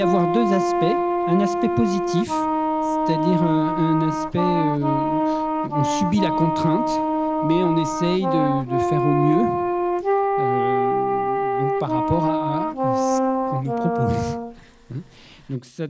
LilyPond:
\new Staff \with { instrumentName = "saxophone" } { \time 4/4 \tempo 4 = 132 f'1~ | f'4 dis'2.~ | dis'4. d'4 dis'4.~ | dis'8 d'4 dis'2~ dis'8~ |
dis'2 c'4 f'4~ | f'2 g'2~ | g'2 dis'2 | c'2 ais2 | }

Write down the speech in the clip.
avoir deux aspects. Un aspect positif, c'est-à-dire un, aspect... on subit la contrainte, mais on essaye de faire au mieux euh, donc par rapport à, ce qu'on nous propose. Hein. donc